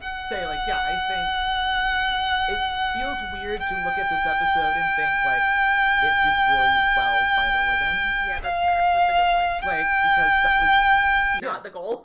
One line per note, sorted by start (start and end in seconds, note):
0.00 3.59 F#5
3.59 8.39 G5
8.43 9.62 F5
9.62 11.40 G5